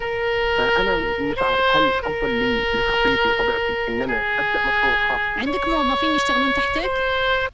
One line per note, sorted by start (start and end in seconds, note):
0.00 1.36 A#4
1.36 2.02 C5
2.02 4.07 A#4
4.07 5.43 G#4
5.45 6.82 C#5
6.82 7.49 C5